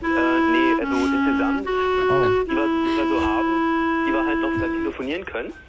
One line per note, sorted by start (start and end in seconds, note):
0.02 0.80 E4
0.80 1.63 C#4
1.63 2.45 F#4
2.45 4.92 E4